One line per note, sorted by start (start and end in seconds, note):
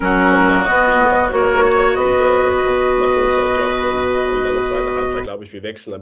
0.00 0.66 F#3
0.00 0.64 C#4
0.00 1.34 F#4
0.00 0.64 A#4
0.64 1.29 B3
0.64 1.32 B3
0.64 1.30 D#5
1.29 1.96 A#3
1.29 5.25 F#4
1.29 1.94 C#5
1.35 1.64 A#4
1.64 1.97 C#5
1.94 2.62 B3
1.94 5.26 B4
1.94 5.24 D#5
2.65 5.26 B2